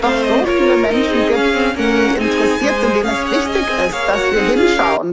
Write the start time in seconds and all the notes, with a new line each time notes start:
0.00 A3 C4 C5 F5
0.22 D#5
0.43 A#3 F4 A#4 C#5
0.89 C4 D#4 D#5
1.08 G#4
1.32 C#4 F5
1.52 C4
1.74 A#3 C#4 A#4 F#5
2.15 C4 D#4 G#4 G#5
2.61 G#3 G#4 C5
3.03 C#4 F5
3.09 C#5
3.26 F#5
3.45 D#5
3.52 G#5
3.67 C4
3.91 A#3 C#5 F5
4.12 F#4 F#5
4.33 C4 D#4 G#4
4.55 C#4 F4 F5
4.77 G4 A#4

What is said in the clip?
doch so viele Menschen gibt, die interessiert sind, denen es wichtig ist, dass wir hinschauen,